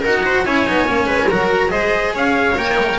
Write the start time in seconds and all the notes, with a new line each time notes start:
0.00 D#4 F#4 A#4 F#5
0.25 C5
0.45 C#4 E4 C#5 G#5
0.66 B3 D#4
0.87 A#3 C#4
1.05 G#3 B4
1.29 F#3 F#4 A#4 A#5
1.68 G#3 G#4 C5 D#5
2.13 C#4 C#5 F5
2.57 A#3 A#4 G5